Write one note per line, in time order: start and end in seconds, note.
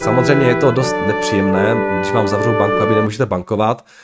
0.00 0.77 E3
0.00 0.78 E4
0.00 0.74 G4
0.00 0.76 B4
0.76 1.53 F#3
0.76 3.07 D4
0.76 1.92 A4
0.76 1.53 D5
1.53 2.69 G3
1.53 2.30 B4
1.95 2.32 G4
2.30 3.07 A4
2.30 3.07 D5
2.72 3.07 F#3